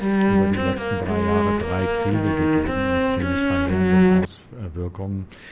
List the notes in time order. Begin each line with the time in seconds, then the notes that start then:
0.00 G3
0.56 C4
0.77 A#3
1.08 G#3
1.60 A#3
2.13 D#3
2.67 C4
3.21 C#4
3.69 F#3